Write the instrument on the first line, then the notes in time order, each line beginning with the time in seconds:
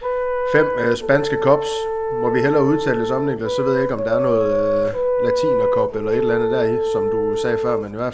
horn
0.01 B4
1.00 A4
3.43 B4
3.95 C#5
4.93 B4
5.92 A4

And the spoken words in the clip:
Fem øh, spanske cups. Må vi hellere udtale det som, Niklas, så ved jeg ikke, om der er noget øh, latinerkop eller et eller andet der i, som du sagde før, men i hvert